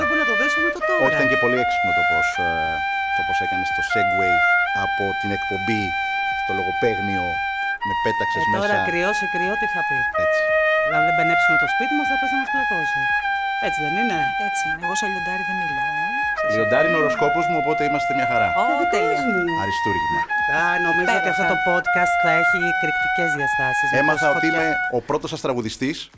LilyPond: \new Staff \with { instrumentName = "trumpet" } { \time 4/4 \tempo 4 = 77 d''4 dis''4 f''4 g''4~ | g''4 f''4 g''2~ | g''2 ais''4 gis''4~ | gis''4 dis''4 f''4 g''4 |
gis''4 g''2 gis''4~ | gis''4 dis''4 f''2~ | f''4 ais''4 gis''4 fis''4 | f''4 fis''4 gis''4 fis''4 | }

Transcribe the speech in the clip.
τρόπο να το δέσω με το τώρα. Όχι, ήταν και πολύ έξυπνο το πώς το πώς έκανες το segue από την εκπομπή στο λογοπαίγνιο. Με πέταξες ε, μέσα. τώρα κρυό σε κρυό, τι θα πει; Έτσι. Αν δεν μπενέψουμε το σπίτι μας, θα πες να μας πλακώσει. Έτσι δεν είναι; Έτσι είναι, εγώ σε λιοντάρι δεν μιλώ. Σας Λιοντάρι είναι ο οροσκόπος μου, οπότε είμαστε μια χαρά. Ω, Και δικός τέλεια. μου. Αριστούργημα. Α, νομίζω ότι Υπέροχα. αυτό το podcast θα έχει κρυκτικές διαστάσεις. με Έμαθα τόση ότι φωτιά. είμαι ο πρώτος σα τραγουδιστή